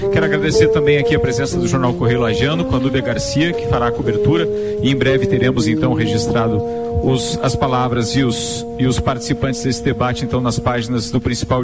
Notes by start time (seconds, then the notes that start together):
0.00 G3
0.52 A3
1.00 A#3
1.51 F3
2.00 A#3
2.51 C4
2.98 C#4
3.50 A#3
4.02 G#3
5.04 G3
5.55 D#3
6.02 A#3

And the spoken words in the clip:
Quero agradecer também aqui a presença do Jornal Correio Lajano, com a Núbia Garcia, que fará a cobertura, e em breve teremos então registrado os, as palavras e os, e os participantes desse debate, então, nas páginas do principal